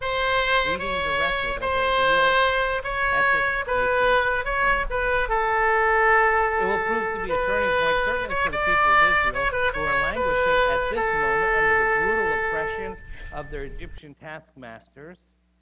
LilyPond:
\new Staff \with { instrumentName = "oboe" } { \time 4/4 \tempo 4 = 148 c''2 cis''2 | c''2. cis''4~ | cis''4 b'2 cis''4 | b'4 a'2.~ |
a'2 b'2~ | b'8 cis''8 d''2 cis''8 b'8 | cis''4 b'2 a'4~ | a'1 | }